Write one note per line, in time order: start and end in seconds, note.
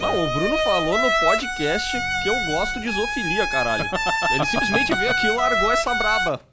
0.00 0.92 D#5
0.92 1.40 E5
1.41 2.85 F#5
2.86 3.94 G#5
3.94 4.42 A5
4.42 4.90 G#5
4.90 5.37 F#5
5.37 5.85 E5
5.86 6.30 F#5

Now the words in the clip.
Não, o Bruno falou no podcast que eu gosto de zoofilia, caralho. Ele simplesmente veio aqui e largou essa braba.